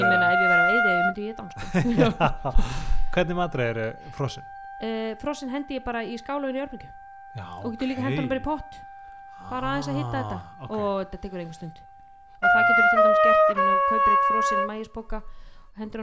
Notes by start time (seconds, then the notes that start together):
0.00 F5
1.14 G5
12.42 F5
12.96 D#5
13.55 C#5